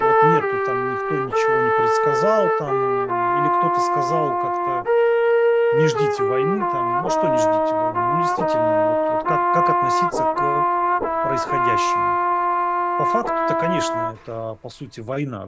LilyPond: \new Staff \with { instrumentName = "trombone" } { \time 4/4 \tempo 4 = 136 a'4 g'2 a'4~ | a'2 g'4 f'4~ | f'2. ais'4~ | ais'4. gis'8 g'4 f'4 |
dis'2 f'4 dis'4~ | dis'4 f'2 dis'8 f'8~ | f'4 e'4 f'2~ | f'2 e'2 | }